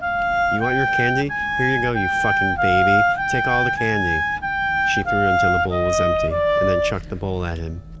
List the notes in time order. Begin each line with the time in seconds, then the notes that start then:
0.00 F5
0.59 G5
1.28 G#5
1.93 G5
2.57 F5
3.16 G5
3.76 G#5
4.40 G5
5.04 F5
5.69 D#5
6.30 D5